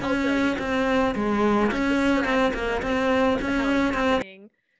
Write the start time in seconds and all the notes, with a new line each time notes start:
0.00 C#4
0.58 C4
1.15 G#3
1.71 C#4
2.24 C4
2.53 A#3
2.82 C4
3.41 C#4
3.94 C4